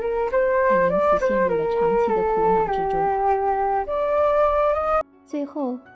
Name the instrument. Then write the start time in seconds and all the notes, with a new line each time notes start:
flute
0.00 A#4
0.31 C5
0.89 D5
1.20 C5
1.49 A#4
2.08 A4
2.67 G4
3.86 D5
4.73 D#5